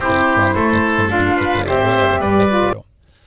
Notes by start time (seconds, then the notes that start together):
0.00 C4 E4 G4 C5
0.54 A3 A4
1.08 D4 F4 F5
1.37 B4
1.65 C4 G4 C5 E5
2.19 G3 B4 D5
2.48 F4